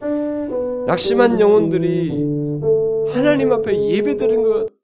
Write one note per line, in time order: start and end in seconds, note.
0.01 0.50 D4
0.50 1.02 B3
1.03 1.29 G3
1.30 1.56 F#3
1.56 2.08 E3
2.09 2.61 D3
2.62 3.12 A3
3.12 3.38 B3
3.38 3.64 A3
3.65 4.18 G#3
4.19 4.68 A3